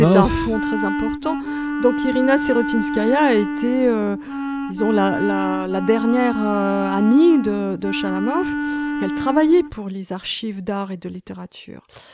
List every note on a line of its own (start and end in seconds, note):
0.02 0.25 F#4
0.25 0.48 E4
0.49 1.19 D4
1.19 1.42 C#4
1.42 4.25 D4
4.25 4.72 C#4
4.74 5.66 D4
5.66 7.79 C#4
7.80 9.69 D4